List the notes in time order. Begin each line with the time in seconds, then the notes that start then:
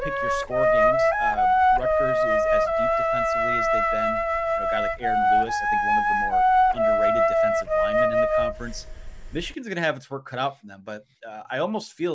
0.00 C#5
0.49 D#5
0.91 E5
1.11 G#5
1.35 F#5
1.81 D#5
2.66 E5
5.00 F#5
5.46 G#5
6.29 F#5
6.76 E5
7.66 D#5